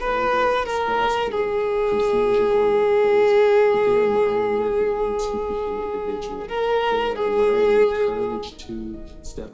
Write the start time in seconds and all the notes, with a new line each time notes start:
0.00 B4
0.65 A#4
1.31 G#4
6.48 A#4
7.15 G#4